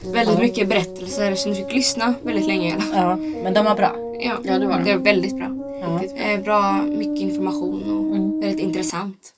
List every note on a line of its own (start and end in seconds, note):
0.02 1.09 F#3
1.09 2.20 C#4
2.24 3.33 D#4
3.33 4.44 A#3
4.46 5.56 C4
5.56 6.67 C#4
6.67 7.78 D4
7.80 8.90 D#4